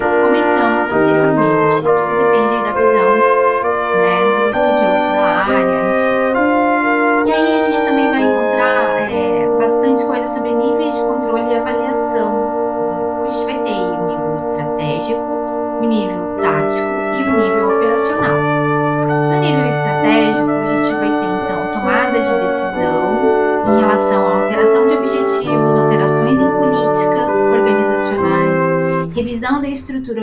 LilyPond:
<<
  \new Staff \with { instrumentName = "trumpet" } { \time 4/4 \tempo 4 = 66 ais'4. c''8 d''4 c''4 | d''4 g''4 dis''4 f''4 | g''4 gis''4 f''2~ | f''1~ |
f''2 e''4. d''8~ | d''4 fis''4. e''8 fis''4~ | fis''2 e''2 | d''2 b'4 c''4 | }
  \new Staff \with { instrumentName = "horn" } { \time 4/4 f'4 g'8 a'8 ais'4 c''4 | ais'4 d''4 c''4. ais'8~ | ais'4 c''4 ais'2~ | ais'1~ |
ais'2. a'4~ | a'1 | cis''4 fis'4 b'4 a'8 g'8 | fis'4 a'4 g'2 | }
  \new Staff \with { instrumentName = "trombone" } { \time 4/4 d'4 dis'4 f'2~ | f'4 d'4 g'4 f'4 | dis'8 d'8 dis'4 d'2~ | d'1~ |
d'2. cis'4 | d'1 | cis'4 d'2 cis'4 | a4 d'2 c'4 | }
  \new Staff \with { instrumentName = "tuba" } { \time 4/4 ais4 dis4 ais4 a4 | ais4 b4 c'4 d'4 | dis'4 gis4 ais2~ | ais1~ |
ais2 g4 a4 | d2 d'4. cis'8 | b8 ais8 b8 a8 g4 a4 | d4 fis4 g4 e4 | }
>>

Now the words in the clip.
comentamos anteriormente. Tudo depende da visão né, do estudioso da área, enfim. E aí a gente também vai encontrar é, bastante coisa sobre níveis de controle e avaliação. Tá? Então a gente vai ter o nível estratégico, o nível tático e o nível operacional. No nível estratégico, a gente vai ter então tomada de decisão em relação à alteração de objetivos, alterações em políticas organizacionais, revisão da estrutura